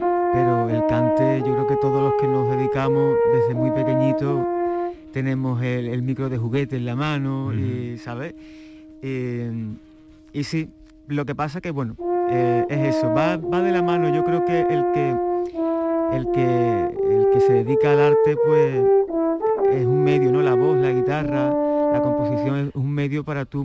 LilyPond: \new Staff \with { instrumentName = "horn" } { \time 4/4 \tempo 4 = 85 f'4 dis'4 gis'2 | ais'4 dis'4 f'4 dis'4~ | dis'1~ | dis'1~ |
dis'4 f'4 dis'4 f'4~ | f'2 e'4 f'4 | g'4 a'4 ais'8 g'8 e'8 a'16 g'16 | fis'2 d'2 | }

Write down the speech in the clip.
Pero el cante, yo creo que todos los que nos dedicamos desde muy pequeñito tenemos el, el micro de juguete en la mano y, ¿sabes? Eh, y sí, lo que pasa que, bueno, eh, es eso, va, va de la mano. Yo creo que el que el que el que se dedica al arte, pues es un medio, ¿no? La voz, la guitarra, la composición es un medio para tú